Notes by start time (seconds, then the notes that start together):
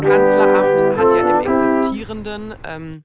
0.00 G3 B3 D4 G4
0.73 E4
0.95 A3 C4 F4 A4
1.21 B3 D4
1.44 C4 E4 G4